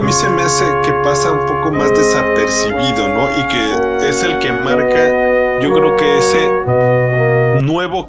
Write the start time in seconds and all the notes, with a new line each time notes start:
0.00 C#3 F4 G#4 C#5
1.72 G#3 C4 D#5
2.69 C#4 F5
2.75 C#4
3.68 A#3 F#4 F#5
4.65 B3 D#5
5.66 F#3 A#3 C#5
6.63 B2 B3 D#5
7.15 A#3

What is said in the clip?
mí se me hace que pasa un poco más desapercibido, ¿no? Y que es el que marca, yo creo que ese nuevo